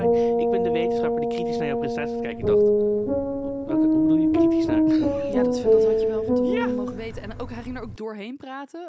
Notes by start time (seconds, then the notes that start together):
0.00 A#3
2.42 G#3
3.06 C#4
3.68 D#4
4.34 E4
4.67 D#4
5.01 C#4
5.33 B3
5.63 A3
6.27 B3